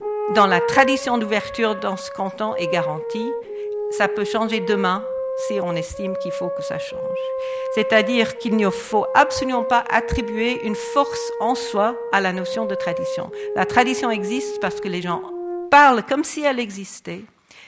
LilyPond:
\new Staff \with { instrumentName = "horn" } { \time 4/4 \tempo 4 = 122 gis'4 ais'8 c''8 cis''2~ | cis''4 c''4 ais'4 gis'4~ | gis'4 ais'4 c''2 | cis''2 c''2~ |
c''4 ais'4 c''2 | ais'1~ | ais'4 c''2 gis'4~ | gis'2~ gis'8 fis'8 f'4 | }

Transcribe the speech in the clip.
dans la tradition d'ouverture dans ce canton est garanti. Ça peut changer demain si on estime qu'il faut que ça change. C'est-à-dire qu'il ne faut absolument pas attribuer une force en soi à la notion de tradition. La tradition existe parce que les gens parlent comme si elle existait,